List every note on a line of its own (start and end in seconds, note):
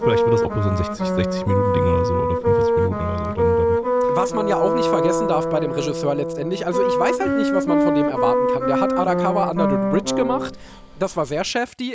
0.00 0.48 A#3
0.48 0.96 G#3
0.98 1.45 F#3
1.45 2.41 B3
2.42 2.89 A#3
2.89 3.35 G#3
3.35 3.82 A#3
3.82 4.29 B3
4.29 6.67 E3
6.70 7.18 B3
7.18 7.65 C#4
7.65 8.13 D4
8.14 8.58 B3
8.58 9.05 C4
9.05 9.53 F3
9.55 10.02 G3
10.02 10.50 C3